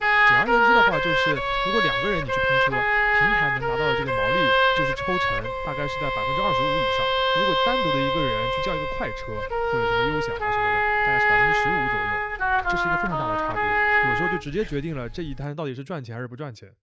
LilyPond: \new Staff \with { instrumentName = "oboe" } { \time 4/4 \tempo 4 = 133 gis'4 ais'4 c''4 cis''4~ | cis''4 c''4 gis'2 | ais'4 c''2 cis''4 | c''1~ |
c''1~ | c''4 ais'2 gis'4~ | gis'2.~ gis'8 fis'8 | f'4 dis'4 gis'2 | }